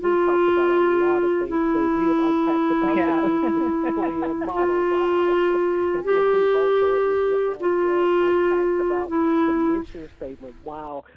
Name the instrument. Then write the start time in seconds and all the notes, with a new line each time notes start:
clarinet
0.00 F4
1.47 E4
4.53 F4
6.03 G4
7.60 F4
9.07 E4